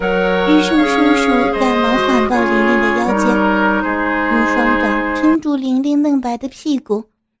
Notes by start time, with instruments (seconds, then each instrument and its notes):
0.00 bassoon F#3, clarinet A#4, oboe C#5, flute F#5
0.76 bassoon C#4, clarinet G#4, flute F5
1.52 bassoon G#3, oboe C5, flute D#5
1.91 clarinet F#4
2.29 bassoon C#3, clarinet F4, oboe G#4, flute C#5
3.05 bassoon G3, clarinet D#4, oboe A#4
3.82 bassoon G#3, oboe G#4, flute C5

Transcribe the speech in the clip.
玉树叔叔赶忙环抱玲玲的腰间，用双掌撑住玲玲嫩白的屁股，